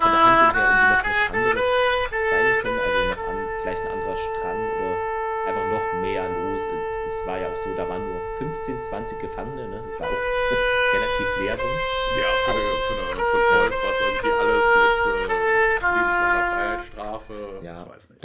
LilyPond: \new Staff \with { instrumentName = "oboe" } { \time 4/4 \tempo 4 = 114 e'4 fis'4 gis'8 a'8 b'4 | a'4 b'4 a'2~ | a'1~ | a'1~ |
a'2. b'4~ | b'2 c''2~ | c''4 ais'4 c''4 ais'4~ | ais'4 a'4 f'2 | }